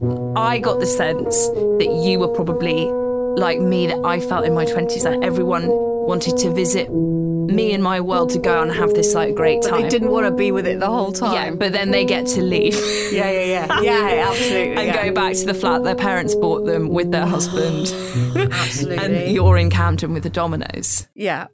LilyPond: \new Staff \with { instrumentName = "tuba" } { \time 4/4 \tempo 4 = 96 b,4 b4 ais8 gis8 ais4 | b2. ais4 | b4 ais4 b4 e4 | fis4 b8 ais8 gis4 ais4 |
b4 fis2 b4 | gis4 fis4 gis8 ais8 b4 | fis4 b4 gis4 f4 | fis4 b,4 cis4 fis,4 | }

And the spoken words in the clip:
I got the sense that you were probably like me that I felt in my 20s that everyone wanted to visit me and my world to go and have this like great time. But they didn't want to be with it the whole time. yeah but then they get to leave yeah, yeah, yeah, yeah. Absolutely, and yeah. go back to the flat their parents bought them with their husband Absolutely. and you're in Camden with the Domino's yeah.